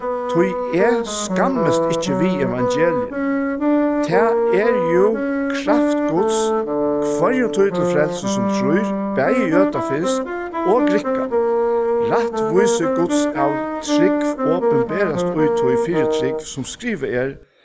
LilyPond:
\new Staff \with { instrumentName = "bassoon" } { \time 4/4 \tempo 4 = 117 b4. ais8 gis8 fis8 e4 | fis4 b4 cis'4 d'4 | ais4 b4 cis'4 d'4 | a4 d2 f4 |
g2 c'8 d'8 e'8 c'8 | f'8 e'8 d'8 c'8 ais2 | a8 ais8 c'8 d'8 dis'4 d'4 | c'8 ais8 gis8 f8 ais4 dis4 | }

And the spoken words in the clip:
tog er skammest ikkje vi evangeliet. Det er jo kraftgods kvarjon tog til frelse som tror, bæg jøta fyrst og grikka. Rett vise gods av trygg åpenberast ui tog fire trygg som skriver er